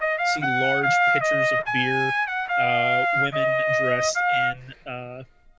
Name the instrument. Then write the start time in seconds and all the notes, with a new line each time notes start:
trumpet
0.00 D#5
0.18 F5
0.41 F#5
0.82 F5
1.20 D#5
1.65 G#5
2.27 F#5
2.48 F5
3.32 D#5
4.14 F5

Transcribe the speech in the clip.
see large pitchers of beer. Uh, women dressed in uh,